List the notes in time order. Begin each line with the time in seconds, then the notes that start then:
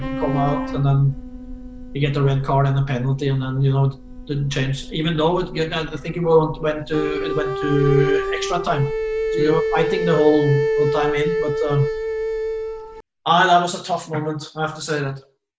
0.00 C4
0.84 B3
6.92 G4
8.68 A4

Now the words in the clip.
come out and then he get a red card and a penalty and then you know didn't change. Even though it, I think it went to it went to extra time. So we were fighting the whole, whole time in but um, ah that was a tough moment I have to say that